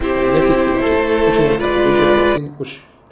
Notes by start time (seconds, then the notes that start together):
0.00 C4 E4 G4 C5
0.81 A3 A4
1.59 G#3 F4 B4 D5